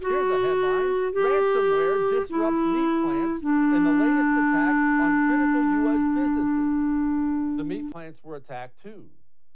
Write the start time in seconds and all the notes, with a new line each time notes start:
0.00 F#4
1.12 G4
2.30 E4
3.40 D4